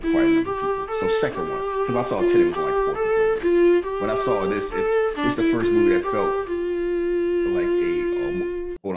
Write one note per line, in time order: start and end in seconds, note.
0.03 0.45 E4
0.45 0.88 G4
0.88 1.31 A4
1.33 2.18 G4
2.18 2.51 F4
2.54 2.95 G4
2.95 3.38 A4
3.42 3.82 F4
3.82 4.70 G4
4.71 5.14 A4
5.15 5.37 D4
5.37 5.59 E4
5.60 6.03 F4
6.03 6.47 G4
6.47 8.77 F4